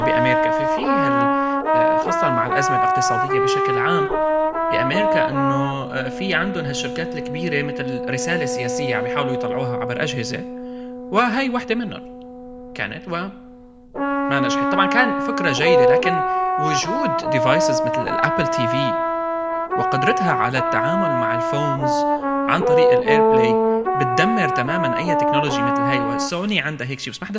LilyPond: \new Staff \with { instrumentName = "trombone" } { \time 4/4 \tempo 4 = 73 dis'4 cis'4 dis'8 e'8 fis'4 | g'4 dis'8 e'8 dis'8 cis'8 b4~ | b1~ | b1~ |
b4 cis'2 b8 fis'8~ | fis'8 e'8 dis'4 e'2 | fis'4 e'4. d'8 cis'8 b8 | a4 fis'4 e'8 d'8 cis'4 | }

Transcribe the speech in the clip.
بأمريكا. في في هال آه، خاصة مع الأزمة الاقتصادية بشكل عام بامريكا إنه آه، في عندهم هالشركات الكبيرة مثل رسالة سياسية عم يحاولوا يطلعوها عبر أجهزة وهي واحدة منهم كانت و ما نجحت. طبعا كان فكرة جيدة لكن وجود devices مثل ال Apple TV وقدرتها على التعامل مع ال phones عن طريق ال AirPlay بتدمر تماما أي technology مثل هي وسوني عندها هيك شيء بس ما حدا